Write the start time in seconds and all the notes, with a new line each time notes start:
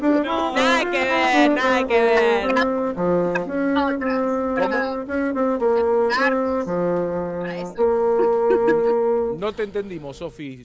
0.00 D4
0.25 E4
0.53 C4
0.79 F4
1.08 E4
1.32 D4
1.60 C4
1.87 A#3
2.41 C4
2.96 F3
3.46 C#4
3.99 C4
5.07 C#4
5.34 C4
5.59 A#3
6.16 C4
6.65 F3
7.77 A#3